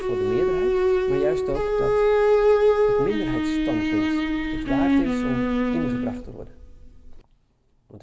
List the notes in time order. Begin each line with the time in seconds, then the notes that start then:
0.00 F#4
1.54 G#4
3.09 D#4
4.67 C#4
5.04 B3